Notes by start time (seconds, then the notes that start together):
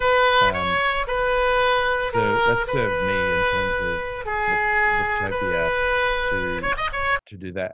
0.00 B4
0.53 C#5
1.07 B4
2.12 A#4
2.67 B4
4.25 G#4
5.30 B4
6.62 C#5
6.77 D#5
6.92 C#5